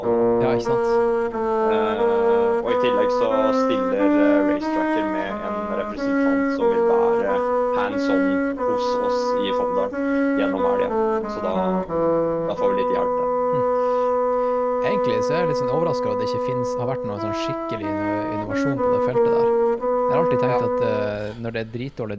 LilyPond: \new Staff \with { instrumentName = "bassoon" } { \time 4/4 \tempo 4 = 91 ais,4 ais4 a4 ais4 | b4 c'4 d'4 dis'4 | gis4 cis'4 ais4 b4 | cis'4 b2 cis'4 |
b8 a8 gis8 fis8 e4 b4~ | b1~ | b2 e'4 dis'4 | cis'8 b8 ais4 b2 | }